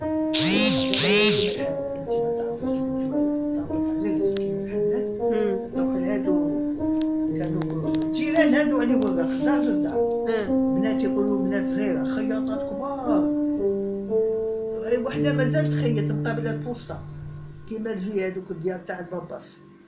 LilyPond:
\new Staff \with { instrumentName = "tuba" } { \time 4/4 \tempo 4 = 115 dis'4 c'4 gis4 cis'4 | ais4 c'4 d'4 dis'4 | g4 gis4 ais4 c'4 | d'4 dis'4 dis4 dis'4 |
d'4 c'4 d'4 ais4 | c'1 | cis'4 d'4 g4 a4~ | a4 d2. | }